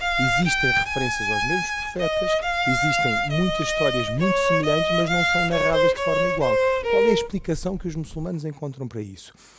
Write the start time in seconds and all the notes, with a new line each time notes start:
0.00 F5
0.44 G5
0.85 G#5
1.99 D#5
2.42 F5
3.29 D#5
4.20 C#5
4.63 D#5
5.06 F5
5.51 C#5
5.72 C5
5.96 C#5
6.41 C5
6.83 A#4